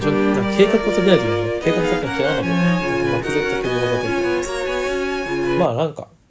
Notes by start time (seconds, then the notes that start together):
0.00 G3 A#3 D4 G4
0.39 G4 A#4 D5
0.61 A3
0.80 A#3 F4
1.61 B3 D#4 G#4 D#5
1.83 F5
2.01 A#3 C#4 A#4 F#5
2.23 C5
2.41 F3 C#5 G#5
2.63 D#4
2.80 C#3 F4
3.04 B4
3.22 D#4 F#4 A#4 F#5
3.43 C#4
3.62 B3 D#5 G#5
4.01 C#4 F4 C#5
4.23 B3
4.45 A#3 F#4 A#5
4.65 B3 G#5
4.87 C#4
5.26 C#3 F4
5.44 B4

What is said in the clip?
ちょなんか計画を立てないといけないね。計画立てるのは嫌いなんだけどね。なんか漠然と計画を立てようと思います。まあなんか